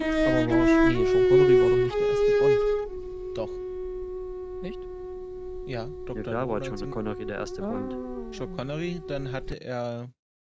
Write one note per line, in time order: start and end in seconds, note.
0.00 0.46 D#4
0.49 0.94 E4
0.94 1.89 F#4
1.90 2.84 G#4
2.84 9.51 F#4